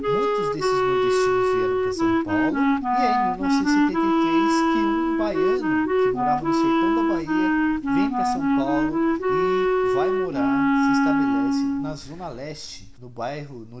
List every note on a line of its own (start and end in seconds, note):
0.00 0.56 G#4
0.58 1.95 F#4
1.95 2.23 E4
2.24 2.51 D#4
2.51 2.79 C#4
2.80 3.36 B3
3.39 3.62 C#4
3.62 3.90 D4
3.91 5.30 E4
5.31 5.59 F#4
5.59 5.86 D#4
5.86 6.12 F#4
6.12 6.40 B3
6.41 7.23 E4
7.23 7.78 D#4
7.82 8.09 C#4
8.09 8.37 B3
8.37 8.63 C#4
8.63 8.90 D#4
8.90 9.18 E4
9.19 10.29 F#4
10.29 11.96 C#4